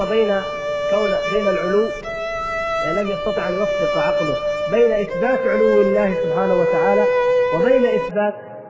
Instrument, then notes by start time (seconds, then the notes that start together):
violin
0.00 D5
2.03 E5
3.04 D5
5.09 C5
6.09 B4